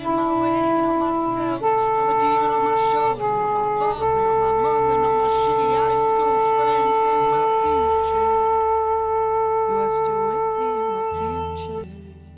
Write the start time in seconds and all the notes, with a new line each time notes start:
0.02 E4
1.60 A4
3.16 G#4
3.97 A4